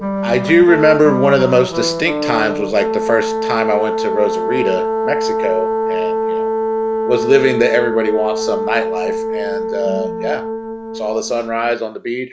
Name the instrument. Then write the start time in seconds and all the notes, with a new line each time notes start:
bassoon
0.00 G3
0.65 A3
1.03 G3
1.36 F#3
1.70 E3
2.03 D3
2.73 A3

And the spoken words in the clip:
I do remember one of the most distinct times was like the first time I went to Rosarito, Mexico, and you know, was living the everybody wants some nightlife, and uh, yeah, saw the sunrise on the beach.